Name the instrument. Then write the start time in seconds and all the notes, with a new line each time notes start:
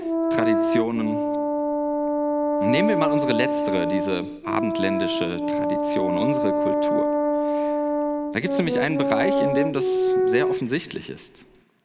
horn
0.00 E4
0.93 D4
4.43 E4
5.31 D4
8.40 C#4
8.64 B3
8.85 C#4
9.73 F#4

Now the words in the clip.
Traditionen. Nehmen wir mal unsere letztere, diese abendländische Tradition, unsere Kultur. Da gibt es nämlich einen Bereich, in dem das sehr offensichtlich ist